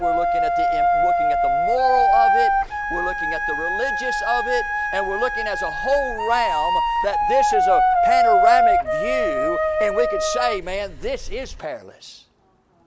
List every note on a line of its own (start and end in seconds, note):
0.00 1.76 F5
1.76 2.64 G5
2.69 6.17 G#5
6.17 7.05 A#5
7.10 7.52 G#5
7.52 7.94 F#5
7.94 8.82 F5
8.84 10.60 D#5